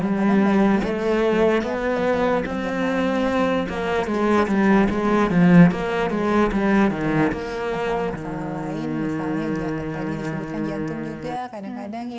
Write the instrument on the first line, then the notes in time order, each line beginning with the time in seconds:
cello
0.00 G3
0.83 A3
1.62 B3
2.45 C4
3.69 A#3
4.06 G#3
4.47 G3
4.89 G#3
5.30 F3
5.71 A#3
6.10 G#3
6.52 G3
6.91 D#3
7.32 A#3
8.13 D#3